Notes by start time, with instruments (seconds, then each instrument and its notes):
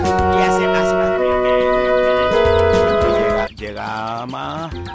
0.00 bassoon F#3, clarinet F#4, oboe A#4, flute F#5
0.60 flute E5
1.15 bassoon B3, oboe B4, flute D#5
2.29 bassoon A#3, clarinet G#4, flute E5
2.87 bassoon G#3